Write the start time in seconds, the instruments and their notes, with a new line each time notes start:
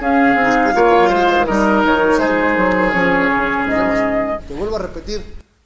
0.00 bassoon C#4, clarinet C#4, oboe G#4, flute F5
0.34 bassoon C4
0.41 clarinet D#4
0.73 bassoon A#3, clarinet F4, oboe C#5
1.09 bassoon G#3, oboe C5
1.45 bassoon G3, clarinet D#4, oboe A#4, flute D#5
1.84 bassoon D#3, flute C#5
2.18 bassoon G#3, oboe G#4, flute C5
2.56 bassoon F#3
2.91 bassoon F3, clarinet C#4, flute C#5
3.29 bassoon C#3
3.65 bassoon G#2, flute D#5